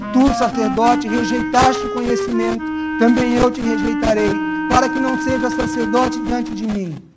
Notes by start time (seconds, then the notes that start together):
0.00 G#3
0.26 A#3
0.51 C4
0.79 D4
1.04 D#4
1.55 G#4
2.04 G4
2.30 F4
2.55 D#4
3.62 D4
4.12 D#4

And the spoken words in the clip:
tu, sacerdote, rejeitaste o conhecimento, também eu te rejeitarei, para que não seja sacerdote diante de mim,